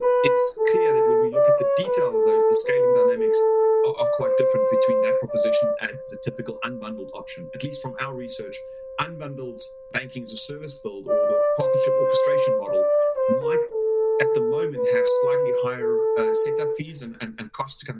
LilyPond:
\new Staff \with { instrumentName = "horn" } { \time 4/4 \tempo 4 = 114 b'4 a'4. d''8 cis''8 b'8 | a'4 b'4 a'4. d''8 | c''2 d''4 c''4~ | c''1~ |
c''1~ | c''4 d''4 c''2 | d''4 c''8 ais'8 a'2 | b'2 a'2 | }